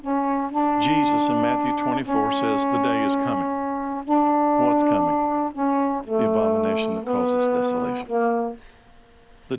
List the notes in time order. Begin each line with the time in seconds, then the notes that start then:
0.00 C#4
0.50 D4
2.02 C#4
4.04 D4
5.52 C#4
6.03 A3
7.03 B3
8.06 A#3